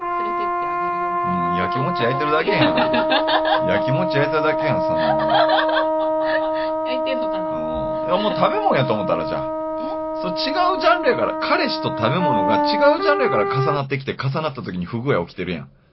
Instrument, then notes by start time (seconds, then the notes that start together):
trombone
0.00 F4
2.45 D#4
12.18 D4
12.98 G4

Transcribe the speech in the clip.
連れてってあげるよみたういな。ん、焼きもち焼いてるだけやん。焼きもち焼いてるだけやん、その。え焼いてんのかうん。な。いや、もう食べ物やと思ったら、じゃあ。え？そう、違うジャンルやから、彼氏と食べ物が違うジャンルやから重なってきて、重なった時に不具合起きてるやん。